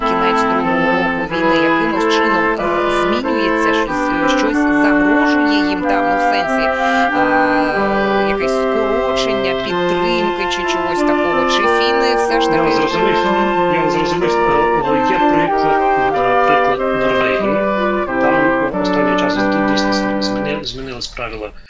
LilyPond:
<<
  \new Staff \with { instrumentName = "flute" } { \time 4/4 \tempo 4 = 93 a'2 b'4 c''4 | d''4 c''4 b'4 a'4~ | a'4 f''4 e''8 f''8 g''4~ | g''4 e''2 a''4~ |
a''2 g''2 | a''2 ais''4 a''4 | g''4 f''4 dis''4 d''4 | c''4 d''4 b'2 | }
  \new Staff \with { instrumentName = "oboe" } { \time 4/4 e'4 a'4 gis'4 a'4 | b'4 a'4 g'4 fis'4~ | fis'4 g'2. | b'4 c''2.~ |
c''4 d''2 c''4~ | c''2 d''4 c''4 | ais'8 c''8 d''4 c''4 b'4 | g'4 a'4 g'2 | }
  \new Staff \with { instrumentName = "clarinet" } { \time 4/4 c'2 e'2 | f'4 e'4 d'2~ | d'2 c'4 d'4 | g'2. f'4~ |
f'2. e'4 | f'2. dis'8 f'8 | g'2.~ g'8 f'8 | e'4 d'2. | }
  \new Staff \with { instrumentName = "bassoon" } { \time 4/4 a4 f4 e4 a4 | gis4 a4 b8 c'8 d'4~ | d'4 b4 c'4 b4 | g4 c'4 c4 f4 |
f'8 e'8 d'8 c'8 ais2 | a8 g8 f4 ais4 c'8 d'8 | dis'4 b4 c'4 g4 | c4 fis4 g2 | }
>>